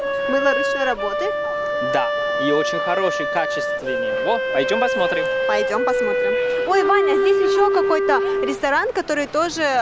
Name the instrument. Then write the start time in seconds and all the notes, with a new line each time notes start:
clarinet
0.00 C#5
0.96 D5
3.82 C5
5.73 B4
6.70 G4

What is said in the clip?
мыло ручной работы. Да. И очень хороший, качественный. Во, пойдем посмотрим. Пойдем посмотрим. Ой, Ваня, здесь еще какой-то ресторан, который тоже